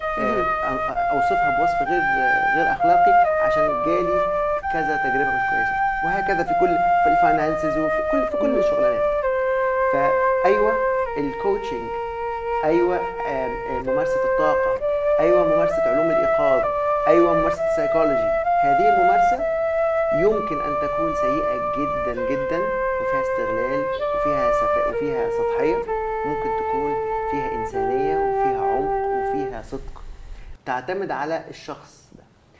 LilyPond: \new Staff \with { instrumentName = "flute" } { \time 4/4 \tempo 4 = 65 dis''4 f''4 g''4 f''8 dis''8 | d''4 g''2 f''4 | dis''4 d''4 c''2 | ais'2. c''4 |
d''4 e''4 d''4 e''4 | f''4 e''4 d''2 | c''2 d''4 ais'4 | a'2 g'2 | }